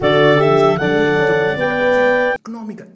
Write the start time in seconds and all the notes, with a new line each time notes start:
0.00 D3 F#4 A4 D5
0.37 G4 E5
0.77 D4 A4 D5 F#5
1.18 C#4
1.56 B3 B4 G5